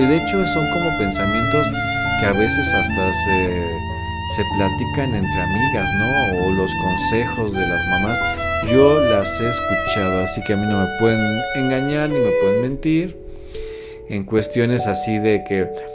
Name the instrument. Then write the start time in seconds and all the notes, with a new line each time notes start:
violin
0.00 F5
1.14 E5
1.72 F5
2.32 G5
2.89 A5
3.49 A#5
5.22 A5
5.77 G5
6.32 A5
7.53 G5
8.07 F5
8.37 E5
8.66 D5
9.21 E5
10.41 F#5
12.10 B4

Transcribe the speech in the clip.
Y de hecho son como pensamientos que a veces hasta se se platican entre amigas, ¿no? O los consejos de las mamás. Yo las he escuchado, así que a mí no me pueden engañar ni me pueden mentir. En cuestiones así de que